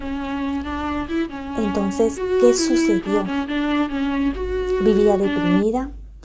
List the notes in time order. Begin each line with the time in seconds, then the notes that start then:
0.00 C#4
0.64 D4
1.08 E4
1.29 C#4
2.16 F#4
2.58 E4
3.06 D4
3.25 C#4
3.47 D4
3.89 C#4
4.35 F#4
5.23 D4